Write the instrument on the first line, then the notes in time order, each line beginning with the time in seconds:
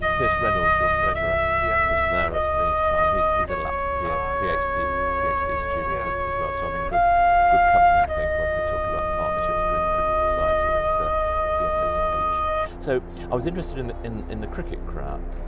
flute
0.01 D#5
1.14 E5
2.31 D#5
3.47 C#5
6.91 F5
8.07 D#5